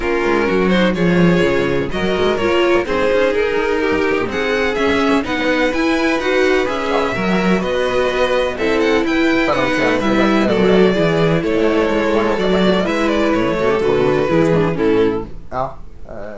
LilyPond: <<
  \new Staff \with { instrumentName = "violin" } { \time 4/4 \tempo 4 = 126 ais'4. c''8 cis''2 | dis''4 cis''4 c''4 ais'4~ | ais'4 fis''4 e''4 fis''4 | gis''4 fis''4 e''2 |
dis''2 e''8 fis''8 g''4 | fis''4 e''4 d''2 | cis''2 d''4 e''8 d''8 | cis''4 b'2 a'4 | }
  \new Staff \with { instrumentName = "violin" } { \time 4/4 f'4 fis'4 gis'2 | ais'2 gis'2 | g'4 gis'2 b'4~ | b'2. ais'4 |
b'2 a'4 b'4~ | b'2 a'4 gis'4 | a'2. b'4~ | b'8 a'4. gis'4 e'4 | }
  \new Staff \with { instrumentName = "viola" } { \time 4/4 cis'4. dis'8 f'2 | fis'4 f'4 dis'2~ | dis'2 cis'4 dis'4 | e'4 fis'4 gis'4 fis'4~ |
fis'2 e'2 | dis'4 e'4 fis'4 e'4~ | e'2 fis'4 e'4~ | e'8 fis'16 g'16 fis'4 e'8 d'8 cis'4 | }
  \new Staff \with { instrumentName = "cello" } { \time 4/4 ais8 gis8 fis4 f4 cis4 | fis8 gis8 ais4 c'8 cis'8 dis'4~ | dis'4 c'4 cis'4 b4 | e'4 dis'4 cis'4 fis4 |
b2 c'4 e'4 | b8 a8 g4 fis4 e4 | a4 gis4 fis4 gis4 | a4 d4 e4 a,4 | }
>>